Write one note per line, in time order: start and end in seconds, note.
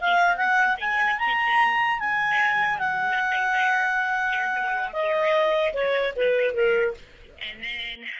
0.00 0.36 F5
0.36 0.77 F#5
0.80 1.18 G#5
1.18 1.99 A#5
1.99 2.78 G#5
2.78 4.90 F#5
4.92 5.73 D#5
5.73 6.13 C#5
6.16 6.54 B4
6.54 6.94 A#4